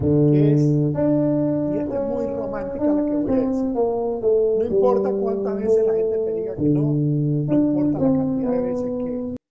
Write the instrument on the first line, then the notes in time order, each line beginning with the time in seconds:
tuba
0.00 D3
0.94 D4
1.89 C#4
2.79 D4
3.27 C4
3.75 A#3
4.21 A3
4.69 G3
5.62 A3
6.57 D3
7.48 D4
7.99 C4
8.43 B3